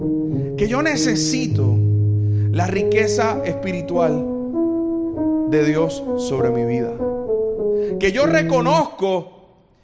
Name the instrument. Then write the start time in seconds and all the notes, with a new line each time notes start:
tuba
0.00 D#3
0.32 C#3
0.91 D#3
1.50 G#2
2.75 G#3
3.33 C#4
3.93 B3
4.53 E4
5.16 D#4
5.76 C#4
6.06 B3
6.37 A#3
6.98 B3
7.26 A3
7.58 G#3
7.88 F#3
8.21 E3